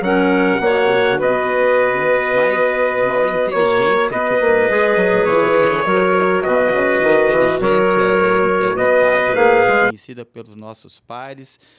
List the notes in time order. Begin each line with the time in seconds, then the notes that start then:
0.00 F#3 C#4 A#4 F#5
0.60 A#3 F#4 C#5
1.18 B3 B4 D#5
3.51 A#3 C#5
4.10 B3 B4 D#5
4.40 A#3
4.69 G#3 G#4
4.96 F#3
5.25 E3 C#5
5.85 F#3 F#4 A#4
6.43 B2 B4 D#5
6.72 C#3
7.02 D#3
7.31 E3
7.59 F#3 A#4 C#5
8.75 B3 B4 D#5
9.35 A#3 G#4 F5
9.68 G#3